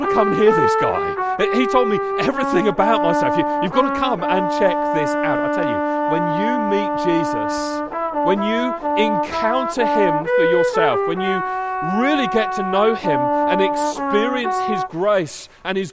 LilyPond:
\new Staff \with { instrumentName = "trombone" } { \time 4/4 \tempo 4 = 129 g'4 a'4 g'8 fis'8 g'4~ | g'4 cis'4 d'2 | cis'4 d'2.~ | d'1~ |
d'4 e'8 d'8 e'4 d'4 | e'4 d'4 b'4 a'8 g'8 | fis'1 | d'2 cis'4 fis'4 | }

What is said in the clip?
to come and hear this guy. He told me everything about myself. You've got to come and check this out. I tell you, when you meet Jesus, when you encounter him for yourself, when you really get to know him and experience his grace and his